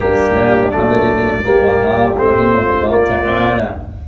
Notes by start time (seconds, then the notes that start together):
0.00 G3 A#3 D4 G4
0.71 F#3 A3 D5
1.43 G3 A#3 G4
2.17 A3 C4 C5
2.52 F4
2.88 A#3 D5
3.23 C4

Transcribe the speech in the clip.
الإسلام محمد بن عبد الوهاب رحمه الله تعالى؟